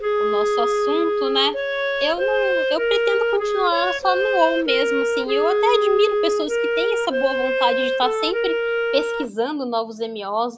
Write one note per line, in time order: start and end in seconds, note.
0.00 1.53 G#4
1.53 2.15 C#5
2.17 2.77 C5
2.77 3.38 A#4
3.38 3.69 G#4
3.70 4.01 C#5
4.02 4.64 C5
4.65 5.26 A#4
5.26 6.47 G#4
6.47 7.09 A#4
7.09 8.02 C5
8.02 8.32 A4
8.32 9.25 A#4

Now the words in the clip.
o nosso assunto, né? eu não. Eu pretendo continuar só no WoW mesmo, assim. Eu até admiro pessoas que têm essa boa vontade de estar sempre pesquisando novos MOs.